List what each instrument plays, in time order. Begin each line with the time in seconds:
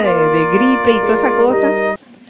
0.00 tuba A#3, trombone F4, horn A#4, trumpet D5
1.01 tuba G#3
1.48 tuba G3, trombone D#4, trumpet D#5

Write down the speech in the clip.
de, gripe y toda esa cosa.